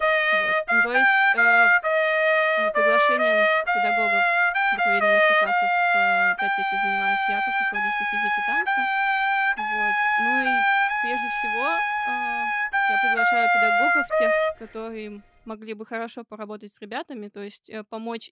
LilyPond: \new Staff \with { instrumentName = "trumpet" } { \time 4/4 \tempo 4 = 132 dis''4. f''8 g''4 f''4 | dis''2 d''4 dis''4 | f''2 g''8 f''8 dis''4 | f''2 g''2~ |
g''4 gis''2 g''4~ | g''4 gis''2 g''4 | gis''1 | g''4 f''2 dis''4 | }